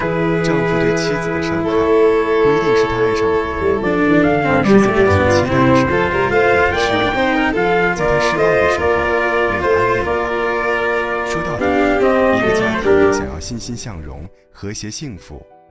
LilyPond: <<
  \new Staff \with { instrumentName = "trumpet" } { \time 4/4 \tempo 4 = 145 b'1 | cis''1~ | cis''4~ cis''16 d''4 f''4 d''8.~ | d''4~ d''16 c''2 f''8.~ |
f''16 g''2 f''4 d''8.~ | d''16 dis''4 d''2 c''8.~ | c''16 d''2.~ d''8. | f''4 dis''4. d''16 c''16 ais'4 | }
  \new Staff \with { instrumentName = "violin" } { \time 4/4 gis'1 | a'1~ | a'2.~ a'16 g'8.~ | g'8. f'8 e'4 a'8 ais'8 c''8.~ |
c''16 d''4 c''8 ais'8 a'4 ais'8.~ | ais'16 c''4 ais'2 c''8.~ | c''16 ais'2.~ ais'8. | g'2 a'4 g'4 | }
  \new Staff \with { instrumentName = "cello" } { \time 4/4 e'1~ | e'1~ | e'4~ e'16 d'4. c'8 g8 a16~ | a16 b4 c'4 f'4.~ f'16~ |
f'8. dis'16 d'16 dis'4 f'4.~ f'16~ | f'1~ | f'1 | d'4 c'4 a4 d'4 | }
  \new Staff \with { instrumentName = "tuba" } { \time 4/4 e1 | a1~ | a8. g8 f8 e8 d4 g8.~ | g16 g,4 c4 f8 g8 a8.~ |
a16 ais4 c'4 f4 ais8.~ | ais16 a4 ais2 a8.~ | a16 ais2.~ ais8. | b4 c'4 fis4 g4 | }
>>